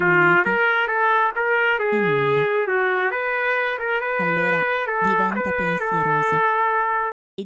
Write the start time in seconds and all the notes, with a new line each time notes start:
0.00 F4
0.44 A#4
0.87 A4
1.35 A#4
1.79 G#4
2.67 F#4
3.11 B4
3.78 A#4
4.00 B4
4.86 A4
5.35 B4
5.80 A4